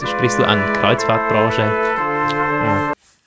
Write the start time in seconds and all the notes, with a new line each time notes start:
0.00 G#3 F4 B4 D5
0.49 E4
0.97 A3 A4 C5
1.48 B4
1.97 D3 F4 C5
2.48 D4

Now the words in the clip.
Das sprichst du an. Kreuzfahrtbranche. Ja.